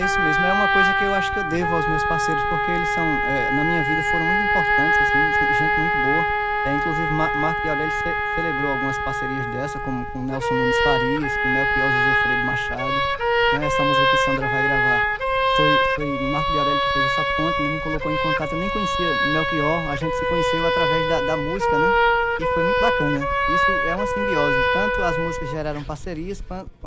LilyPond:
\new Staff \with { instrumentName = "oboe" } { \time 4/4 \tempo 4 = 75 g'2 gis'2~ | gis'1~ | gis'1~ | gis'4 ais'4 gis'2 |
cis''8 ais'8 c''4 gis'4 c''4 | cis''2~ cis''8 c''8 cis''4~ | cis''4 b'2 ais'4 | b'4 cis''4 b'2 | }